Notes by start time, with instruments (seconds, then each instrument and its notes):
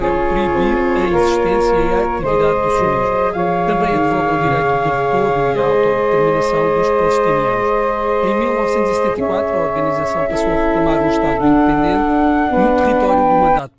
0.00 tuba C#4, viola F4, saxophone G#4, flute C#5
0.53 tuba C4
1.11 tuba A#3, saxophone A#4
2.21 tuba G#3, viola G#4, saxophone C5, flute D#5
2.79 tuba F#3
3.32 tuba F3, saxophone C#5, flute F5
3.90 tuba D#3
4.44 tuba C#3
5.54 tuba G#3, saxophone C5, flute D#5
9.17 tuba C#4, saxophone C#5, flute E5
10.29 viola E4, saxophone A4
11.39 tuba D4, viola D4, flute F#5
12.50 tuba B3, saxophone B4
13.07 flute G5